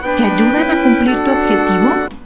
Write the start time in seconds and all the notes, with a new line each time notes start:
0.00 B3 D4 B4 G5
0.55 C#4 E4
1.05 D4 F#4 A4 F#5